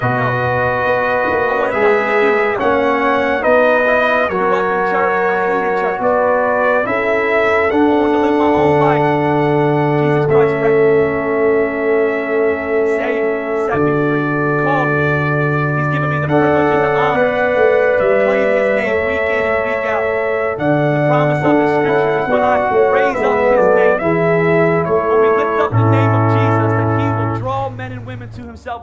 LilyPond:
<<
  \new Staff \with { instrumentName = "trumpet" } { \time 4/4 \tempo 4 = 70 dis''2 e''4 fis''4 | dis''4 cis''2 d''4 | e''4 fis''2. | e''1 |
d''2. fis''4~ | fis''4 e''2. | fis''2. e''8 d''8 | e''4 cis''4 a'2 | }
  \new Staff \with { instrumentName = "horn" } { \time 4/4 b'2. cis''4 | b'4 ais'2 b'4 | a'1~ | a'1~ |
a'2. d''4~ | d''2 cis''2 | d''4 a'4 d''8 cis''8 b'8 a'8 | gis'4 a'4 e'2 | }
  \new Staff \with { instrumentName = "trombone" } { \time 4/4 fis'2 gis'4 cis'4 | dis'8 e'8 fis'2. | e'4 d'2. | cis'1 |
fis'2. a'4 | b'2 a'2~ | a'4 d'8 e'8 fis'4 b4 | e'2 cis'2 | }
  \new Staff \with { instrumentName = "tuba" } { \time 4/4 b,4 b8 ais8 gis4 ais4 | b4 fis2 b4 | cis'4 d'4 d2 | a1 |
d2. d'8 cis'8 | b8 a8 g4 a2 | d4 d'8 cis'8 b8 a8 gis8 fis8 | e4 a4 a,2 | }
>>